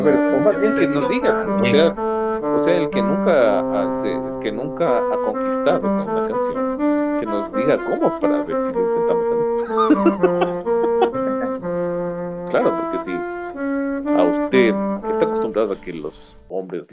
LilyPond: \new Staff \with { instrumentName = "bassoon" } { \time 4/4 \tempo 4 = 124 d'4 cis'4 b8 a8 g4 | a4 d4 g4 c4~ | c2 b4 c'4 | g8 a8 b8 c'8 d'4 e'8 c'8 |
f'8 e'8 d'8 c'8 ais2 | a8 g8 f4 ais4 c'4 | f2 e'4 f'4 | cis'4 d'4 g4 a4 | }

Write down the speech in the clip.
ver, o más bien que nos diga, o sea, o sea, el que nunca hace, el que nunca ha conquistado con una canción, que nos diga cómo para ver si lo intentamos también. claro, porque si a usted, que está acostumbrado a que los hombres